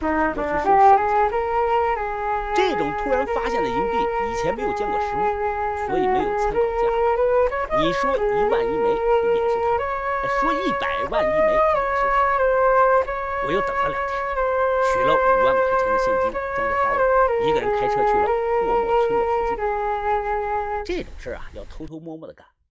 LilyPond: \new Staff \with { instrumentName = "flute" } { \time 4/4 \tempo 4 = 92 dis'8 d'8 g'8 gis'8 ais'4 gis'4~ | gis'4 ais'2 gis'4~ | gis'4 fis'8 gis'8 ais'4 b'8 cis''16 dis''16 | cis''8 gis'8 ais'2 cis''4~ |
cis''4 dis''4 cis''4 c''4 | cis''2 c''2~ | c''4 cis''4 c''8 ais'8 gis'4 | ais'2 gis'2 | }